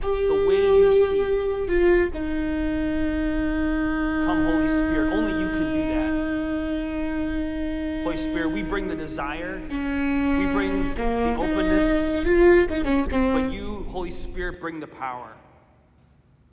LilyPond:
\new Staff \with { instrumentName = "viola" } { \time 4/4 \tempo 4 = 142 g'1 | f'4 dis'2.~ | dis'1~ | dis'1~ |
dis'1~ | dis'2. cis'4~ | cis'2 ais4 dis'4~ | dis'4 f'4 dis'8 cis'8 c'4 | }